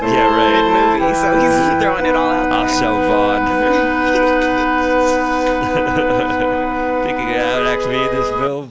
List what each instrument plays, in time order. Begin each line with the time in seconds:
0.00 bassoon A3, clarinet E4, oboe C5, flute A5
0.99 bassoon E3, oboe B4, flute G5
1.96 bassoon B3, clarinet D#4, flute F#5
7.51 clarinet G#4, flute D#5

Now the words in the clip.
Yeah, right. Mid movie, so he's throwing it all out there. Also, Vaughn. Think you can outact me in this film?